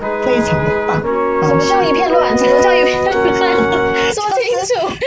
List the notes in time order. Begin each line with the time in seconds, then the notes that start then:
0.00 G#3 D#4 G#4 B4
1.02 A#3 C#4 F#4 C#5
2.08 B3 D#5
3.10 A#3 C#4 F#5